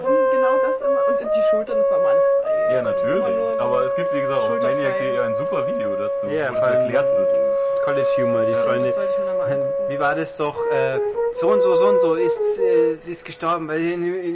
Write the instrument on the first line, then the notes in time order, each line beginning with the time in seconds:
horn
0.03 C5
0.81 C#5
1.23 D#5
1.67 C#5
2.44 D#5
2.83 C#5
6.51 D#5
6.90 C#5
10.54 A#4
10.92 G#4
11.14 A#4
11.35 B4
12.16 A#4
12.36 G#4
12.58 A#4